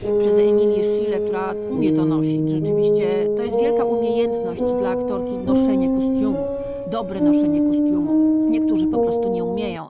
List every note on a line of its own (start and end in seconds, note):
0.02 1.74 G#3
1.74 2.60 D#3
2.60 3.46 G#3
3.46 4.55 A#3
4.57 5.44 B3
5.46 6.30 C4
6.30 7.17 C#4
7.17 8.04 D4
8.04 8.91 D#4
8.92 9.76 A#3